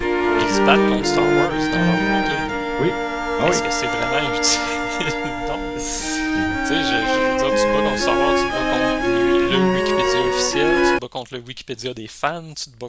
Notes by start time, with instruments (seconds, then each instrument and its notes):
0.00 cello A#3, viola D4, violin F4 A#4
0.25 cello A3
0.49 cello G3, violin G4
0.76 viola D#4
0.98 cello D3, viola F4, violin A#4 F5
1.49 cello D#3, viola D#4, violin G5
1.74 cello F3
1.97 cello G3
2.25 cello D#3
2.48 cello A#3, viola D4, violin F5
6.00 cello D#4, viola D#4, violin G5
6.52 cello C#4
7.01 cello C4, violin C5
7.50 cello G#3, violin G#5
7.98 cello C#4, viola F4, violin C#5
8.49 cello C4, viola D#4, violin D#5
9.00 cello C#4, viola F4, violin C#5
9.49 cello F#3, viola F#4, violin A#5
9.75 cello G#3
10.00 cello A#3
10.27 cello B3
10.51 cello C#4, viola F4, violin G#5
10.75 violin B4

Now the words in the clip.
ils se battent contre Star Wars dans leurs mots-clés. Oui. Ah Est-ce que c'est vraiment utile? non. tu sais, je, je, veux dire, tu te bats contre Star Wars, tu te bats contre des, le Wikipédia officiel, tu te bats contre le Wikipédia des fans, tu te bats